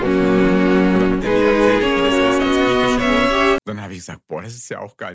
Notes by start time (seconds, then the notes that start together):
0.00 F#3 A#3 C#4 F#4
1.23 G#3 D#4 G#4 B4
1.81 A#3 C#4 C#5
2.11 F#4
2.39 B3 D#5
2.70 B3
2.97 C#4 C#5 E5
3.30 G4